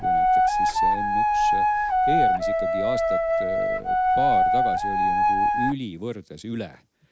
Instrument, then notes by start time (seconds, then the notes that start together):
flute
0.00 F#5
0.47 G#5
0.74 A5
0.94 G#5
1.89 F#5
2.38 E5
3.81 F#5
4.76 G#5